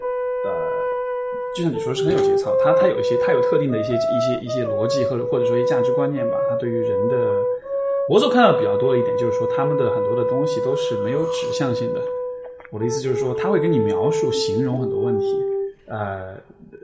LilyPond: \new Staff \with { instrumentName = "horn" } { \time 4/4 \tempo 4 = 122 b'2.~ b'8 a'8 | g'4 c''4 b'4. dis''8 | e''4 dis''8 cis''4 b'4.~ | b'8 cis''4 b'2 cis''8~ |
cis''8 b'2.~ b'8~ | b'1~ | b'2 a'8 gis'8 a'4~ | a'2 g'2 | }